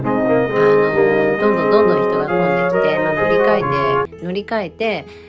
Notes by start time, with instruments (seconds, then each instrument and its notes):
0.00 trombone G#3, tuba C4, horn D#4, trumpet D#5
0.26 trombone A#3
0.46 tuba G#3, trombone C4, horn G#4
0.93 tuba G3, trombone A#3, horn D#4
1.37 tuba G#3, trombone C4, horn G#4
1.83 tuba F#3
2.26 tuba F3, trombone G#4, horn C#5, trumpet F5
2.72 tuba F#3, trombone A#4, trumpet D#5
2.94 trombone D#4, horn C5
3.05 horn A#4
3.16 tuba G#3, trombone G#4, horn C5
3.38 trombone F#4
3.60 tuba C#3, trombone F4, horn G#4, trumpet C#5